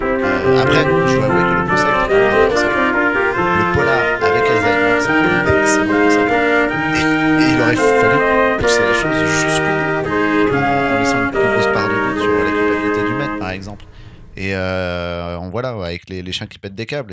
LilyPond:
<<
  \new Staff \with { instrumentName = "trumpet" } { \time 4/4 \tempo 4 = 143 g'2. a'4 | d''4 dis''4 d''4 ais'4 | c''4 d''8 dis''8 f''2 | g''4 dis''4 f''2 |
g''2~ g''8 f''4 dis''8~ | dis''8 d''4 dis''2~ dis''8 | c''4 f''2 dis''4 | cis''4 c''2. | }
  \new Staff \with { instrumentName = "trumpet" } { \time 4/4 e'8 f'8 g'8 f'8 g'4 f'4 | a'4 g'4 f'4. g'8 | a'4 ais'4 c''4 ais'4~ | ais'2 c''4 ais'4~ |
ais'2~ ais'8 c''4.~ | c''8 ais'2.~ ais'8 | gis'2. ais'4~ | ais'4 gis'2. | }
  \new Staff \with { instrumentName = "cello" } { \time 4/4 c'8 d'8 c'2. | d'8 c'8 ais8 c'8 d'8 dis'8 f'4~ | f'2~ f'8 dis'8 d'4 | dis'8 d'8 dis'2 d'4 |
dis'2 d'8 c'4.~ | c'8 f'4 g'2~ g'8 | dis'4 cis'2 ais4 | dis'1 | }
  \new Staff \with { instrumentName = "tuba" } { \time 4/4 c'4 c8 d8 e8 c8 f4 | fis4 g8 a8 ais8 c'8 d'8 ais8 | f4 ais4 a4 ais4 | dis8 f8 g4 gis4 ais4 |
dis4. dis'4 a4.~ | a8 ais4 dis2~ dis8 | gis4 cis4 cis'4 g4~ | g4 gis2. | }
>>